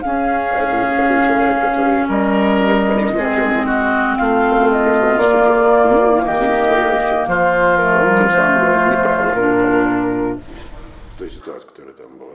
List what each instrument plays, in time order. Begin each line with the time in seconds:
0.00 bassoon C#4, clarinet C#4, oboe G#4, flute F5
2.08 bassoon G3, oboe A#4, flute D#5
3.12 bassoon G#3, clarinet C4, oboe G#4
3.66 oboe F#4
4.16 bassoon A3, oboe F4, flute F5
4.71 flute D#5
5.17 bassoon A#3, flute D5
5.23 clarinet A#3
6.23 bassoon D#3, oboe G4, flute D#5
7.27 bassoon F3, oboe F4, flute C5
7.77 clarinet A3, flute A#4
8.04 clarinet G3
8.32 clarinet A3, flute C5
9.32 bassoon A#2, clarinet D4, flute A#4